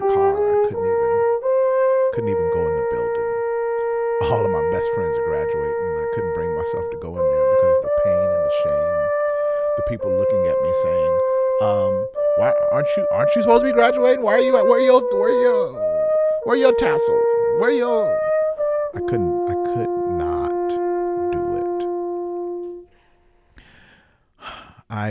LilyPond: \new Staff \with { instrumentName = "horn" } { \time 4/4 \tempo 4 = 84 g'8 gis'8 ais'4 c''4 ais'4~ | ais'1~ | ais'2 c''4 d''4~ | d''2 c''2~ |
c''4 d''2. | c''4 b'4 dis''4 ais'4~ | ais'4 dis''4 d''8 f'4.~ | f'1 | }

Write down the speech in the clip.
car. I couldn't even couldn't even go in the building. All of my best friends are graduating and I couldn't bring myself to go in there because the pain and the shame, the people looking at me saying, um, why aren't you aren't you supposed to be graduating? Why are you at where your where your where your tassel? Where your I couldn't I could not do it. I